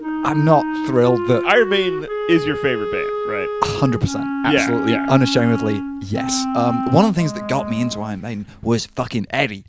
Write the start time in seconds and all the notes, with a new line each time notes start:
0.00 D#4
1.00 F4
1.50 F#4
2.05 G#4
4.03 C#4
6.12 C4
7.12 G#3